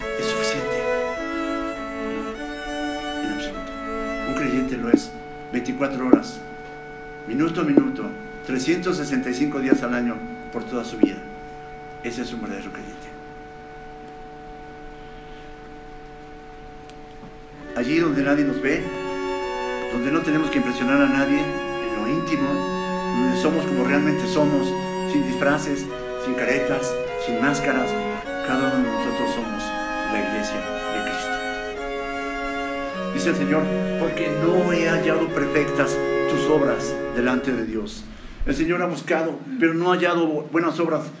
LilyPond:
<<
  \new Staff \with { instrumentName = "violin" } { \time 4/4 \tempo 4 = 51 e''2 fis''4 e''4 | fis''1~ | fis''1~ | fis''1 |
a''4 gis''2 a''4 | ais''2 dis''4 f''4 | fis''8 ais''8 gis''4 fis''4 f''4 | dis''2 cis''2 | }
  \new Staff \with { instrumentName = "violin" } { \time 4/4 cis''8 b'8 a'2.~ | a'1~ | a'1~ | a'1 |
cis''1~ | cis''2 b'2 | cis''4 dis''2 cis''4~ | cis''4 c''4 gis'2 | }
  \new Staff \with { instrumentName = "viola" } { \time 4/4 a'4 e'8 cis'8 d'4 cis'4 | d'1~ | d'1~ | d'2. fis'4~ |
fis'2 f'4 fis'4~ | fis'2. gis'4 | cis'4 dis'4 gis'2 | ais'4 gis'8 fis'8 f'2 | }
  \new Staff \with { instrumentName = "cello" } { \time 4/4 a8 b8 cis'8 a8 d'4 a4 | d1~ | d1~ | d2. d'4 |
cis'8 b8 cis'2 fis4~ | fis2 b4 ais8 gis8 | ais4 c'2 cis'4 | fis4 gis4 cis2 | }
>>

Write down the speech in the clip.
es suficiente. No, en absoluto. Un creyente lo es 24 horas, minuto a minuto, 365 días al año por toda su vida. Ese es un verdadero creyente. Allí donde nadie nos ve, donde no tenemos que impresionar a nadie, en lo íntimo, donde somos como realmente somos, sin disfraces, sin caretas, sin máscaras. Cada uno de nosotros somos la iglesia de Cristo. Dice el Señor, porque no he hallado perfectas tus obras delante de Dios. El Señor ha buscado, pero no ha hallado buenas obras